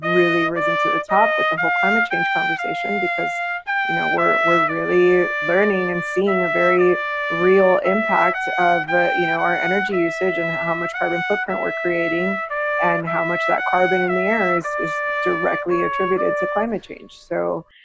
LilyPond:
\new Staff \with { instrumentName = "trumpet" } { \time 4/4 \tempo 4 = 115 dis''4 d''4 dis''4 f''4 | g''4 f''2 g''4 | e''4 d''2. | e''4 d''2 e''4 |
fis''4 g''4 fis''4 e''4~ | e''4 fis''4 e''2 | d''4 e''4 fis''4 e''4 | d''2 cis''4 d''4 | }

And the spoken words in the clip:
really risen to the top with the whole climate change conversation because, you know, we're we're really learning and seeing a very real impact of uh, you know our energy usage and how much carbon footprint we're creating and how much that carbon in the air is, is directly attributed to climate change. So